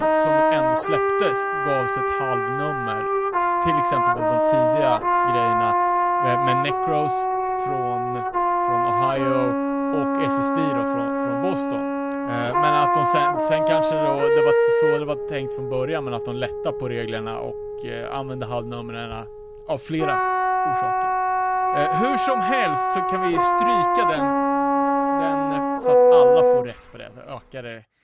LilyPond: \new Staff \with { instrumentName = "trombone" } { \time 4/4 \tempo 4 = 72 dis'4 g'2. | f'4 dis'4 f'2 | fis'2 f'4 cis'4~ | cis'2. f'4 |
dis'4 ais'4 gis'2~ | gis'1 | fis'1 | f'4 cis'2 b4 | }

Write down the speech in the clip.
som de ändå släpptes gavs ett halvnummer. Till exempel då de tidiga grejerna med Necros från, från Ohio och SSD då från, från Boston. Eh, men att de sen, sen kanske då, det var så det var tänkt från början, men att de lättar på reglerna och eh, använder halvnumren av flera orsaker. Eh, hur som helst så kan vi stryka den, den så att alla får rätt på det, så ökar det